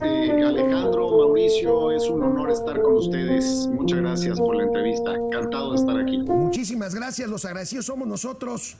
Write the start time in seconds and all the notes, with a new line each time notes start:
0.00 D#4
0.27 D4
0.56 C4
0.82 A#3
1.09 A3
1.64 A#3
2.20 C4
2.45 A#3
2.74 A3
3.00 F3
3.27 C4
3.82 F3
4.36 A#3
5.71 C4
6.29 F4